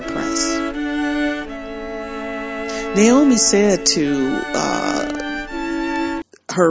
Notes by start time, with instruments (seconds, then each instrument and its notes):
0.00 cello C#4, viola E4, violin A4 E5
0.74 viola D4, cello D4, violin F#5
1.45 cello A3, viola C#4, violin E5
4.02 viola D4, cello D4, violin F#5
5.15 violin G5
5.47 cello C#4, viola E4, violin A5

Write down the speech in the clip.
press. Naomi said to uh, her